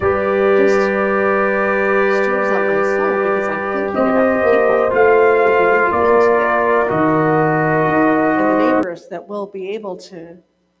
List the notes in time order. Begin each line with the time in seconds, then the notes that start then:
0.00 G3 G4 B4 D5
3.94 C4 C5 D#5
4.42 A#3
4.90 A3 F4 F5
5.91 A#3 A#4 D5
6.87 D#3 F#4 D#5
7.87 D#4
8.36 C5